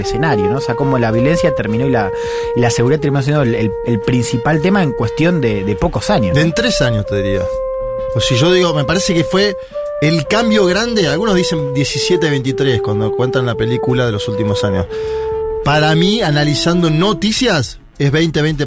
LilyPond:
\new Staff \with { instrumentName = "horn" } { \time 4/4 \tempo 4 = 111 g'8 gis'8 ais'4 c''4 ais'4~ | ais'4. gis'8 ais'2~ | ais'2. c''4 | d''4 c''2.~ |
c''2 d''4 c''4 | b'2 a'4 g'4~ | g'4 a'4 b'4. a'8~ | a'4 gis'4 e'2 | }